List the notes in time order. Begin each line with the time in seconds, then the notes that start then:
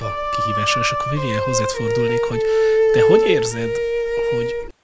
0.00 D5
1.16 C5
1.74 A#4
2.32 A4
3.50 A#4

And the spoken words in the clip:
a kihívásra, és akkor Vivien hozzád fordulnék, hogy te hogy érzed, hogy